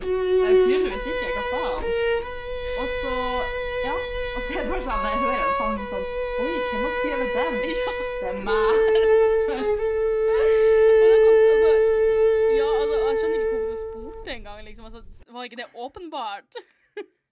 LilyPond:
\new Staff \with { instrumentName = "viola" } { \time 4/4 \tempo 4 = 135 fis'2 b'2 | ais'4 b'2.~ | b'2. cis''4~ | cis''4 b'2.~ |
b'2. a'4~ | a'4. gis'8 a'2~ | a'1~ | a'1 | }